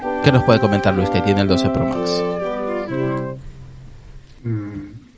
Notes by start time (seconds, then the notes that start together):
0.00 B3 D4 G4 G5
0.47 C4
0.95 B3 D4 F5
1.45 C4 E5
1.93 F3 A4 D5
2.39 G3 B3 G4
2.67 F4
2.86 C3 G3 E4 C5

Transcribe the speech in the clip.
¿Qué nos puede comentar Luis que tiene el 12 Pro Max? Mm,